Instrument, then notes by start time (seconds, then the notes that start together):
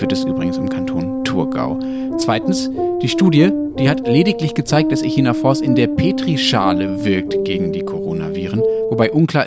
tuba
0.00 C4
2.10 E4
2.42 C4
2.77 F4
3.08 E4
3.37 D4
3.75 C4
4.02 A#3
4.70 D#4
5.65 D4
5.95 C4
6.62 D4
7.27 G3
8.55 A3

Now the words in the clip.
wird es übrigens im Kanton Thurgau. Zweitens, die Studie, die hat lediglich gezeigt, dass Echinafors in der Petrischale wirkt gegen die Coronaviren, wobei unklar